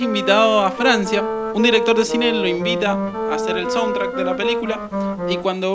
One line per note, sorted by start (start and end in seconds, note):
0.00 0.76 C4
0.76 1.02 A#3
1.03 1.55 A3
1.55 2.06 A#3
2.06 2.58 D#3
2.58 2.84 F3
2.85 3.11 G3
3.12 3.61 A3
3.61 4.12 B3
4.12 4.38 C4
4.40 4.62 A#3
4.62 4.88 G#3
4.90 5.16 G3
5.16 5.42 F3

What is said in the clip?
invitado a Francia, un director de cine lo invita a hacer el soundtrack de la película y cuando